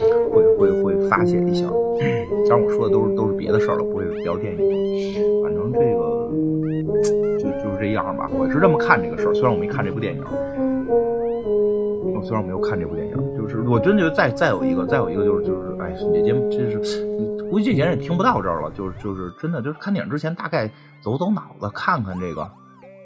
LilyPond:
\new Staff \with { instrumentName = "tuba" } { \time 4/4 \tempo 4 = 105 ais8 a8 g4 f4 ais4 | gis4 g4 gis2 | g4 gis4 ais4 dis4 | gis4 cis'4. c'8 ais4 |
gis4 cis4 cis'8 c'8 ais4 | gis4 fis4 gis4 cis4 | cis'4. c'8 ais8 gis8 fis4 | gis2. cis4 | }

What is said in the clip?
会会会发泄一下。当然我说的都是都是别的事儿了，不会聊电影了。反正这个就就是这样吧，我是这么看这个事儿。虽然我没看这部电影，我虽然我没有看这部电影，就是我真觉得再再有一个，再有一个就是就是，哎，你这节目真是，你估计这些人也听不到这儿了。就是就是真的就是看电影之前大概走走脑子，看看这个